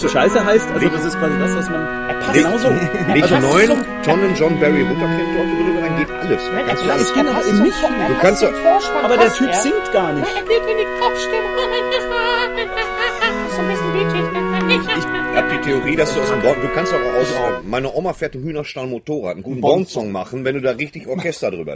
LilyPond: <<
  \new Staff \with { instrumentName = "trumpet" } { \time 4/4 \tempo 4 = 109 b'2 cis''4 dis''4~ | dis''2.~ dis''8 e''8 | fis''4 gis''2 fis''4~ | fis''2 gis''4 f''8 dis''8 |
f''4 fis''2 dis''4~ | dis''2~ dis''8 e''8 fis''4 | e''8 dis''8 cis''2 b'4~ | b'4 e''2 dis''4 | }
  \new Staff \with { instrumentName = "oboe" } { \time 4/4 dis'8 e'8 fis'2.~ | fis'2. gis'4 | b'2~ b'8 cis''8 dis''4~ | dis''2. cis''4~ |
cis''2. b'4~ | b'2. cis''4 | b'2 ais'4 fis'4~ | fis'4 b'4 cis''4. b'8 | }
  \new Staff \with { instrumentName = "viola" } { \time 4/4 b2 ais4 b4~ | b4. cis'8 dis'8 cis'8 b4 | dis'4 e'2 fis'4~ | fis'2 dis'4 gis'4~ |
gis'4 fis'2.~ | fis'1 | b8 gis'4. fis'8 e'8 dis'4~ | dis'4 gis'4 fis'2 | }
  \new Staff \with { instrumentName = "cello" } { \time 4/4 gis4 dis4 fis4 b,4~ | b,2 b8 ais8 gis4 | fis4 e8 fis8 gis8 e8 b4~ | b2 c'4 cis'4 |
b4 ais2 b4~ | b2. ais4 | gis8 fis8 e4 fis4 b,4~ | b,4 gis4 ais4 b4 | }
>>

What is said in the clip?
Scheiße heißt, also das ist quasi das, was man Er passt genauso. so. Leg passt neun Tonnen John Barry Buttercreme-Torte drüber, dann geht alles. Da Nein, kannst du alles... Es ging aber eben nicht, ich. Du kannst doch- Vorspann Aber der Typ er. singt gar nicht. Na, er geht in die Kopfstimme. Das ist so ein bisschen Bee Gees. Ich habe die Theorie, dass du aus dem Bond, du kannst auch aus, äh, meine Oma fährt im Hühnerstall Motorrad, einen guten Bond-Song machen, wenn du da richtig Orchester drüber